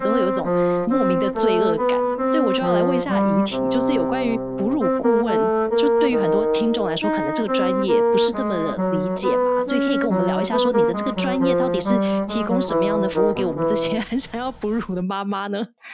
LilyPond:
\new Staff \with { instrumentName = "bassoon" } { \time 4/4 \tempo 4 = 137 c'4 f4 c'4 a4 | b4 c'4 f4 g4 | c2. c'8 ais8 | a4 ais4 dis2 |
dis'4 c'4 ais4 gis4 | fis4 b4 cis'4 fis4 | b8 ais8 gis8 fis8 f4 g4 | gis8 fis8 e4 dis8 b,8 e4 | }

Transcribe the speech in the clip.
都会有一种莫名的罪恶感。所以我就要来问一下怡婷，就是有关于哺乳顾问。就对于很多听众来说，可能这个专业不是这么的理解嘛，所以可以跟我们聊一下，说你的这个专业到底是提供什么样的服务给我们这些 很想要哺乳的妈妈呢？